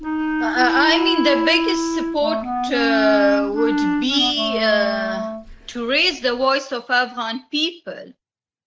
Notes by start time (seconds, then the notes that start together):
0.00 D#4
0.54 E4
2.18 A3
2.42 B3
2.69 C#4
3.51 D4
4.06 C#4
4.18 B3
4.34 A3